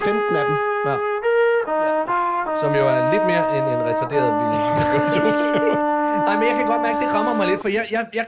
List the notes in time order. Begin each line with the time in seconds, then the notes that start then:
0.00 G#4
1.22 A#4
1.66 D#4
2.07 F4
2.46 D#4
4.11 D4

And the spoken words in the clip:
15 af dem. Ja. ja. Som jo er lidt mere end en retarderet bil. Nej, men jeg kan godt mærke, at det rammer mig lidt, for jeg, jeg, jeg